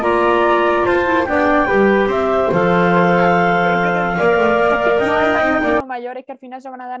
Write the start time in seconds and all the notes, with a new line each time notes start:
0.00 A#3 F4 D5 A#5
0.85 F4 C5 A5
1.03 E4
1.24 B3 D4 D5 G5
1.66 G3 G4 B4
2.06 C4 C5 E5
2.52 F3 A4 F5
4.17 A#3 A#4 D5
4.37 A3
4.56 A#3
4.98 D#4 D#5 G5
5.19 D4
5.39 C4 D#4
5.62 A#3 D5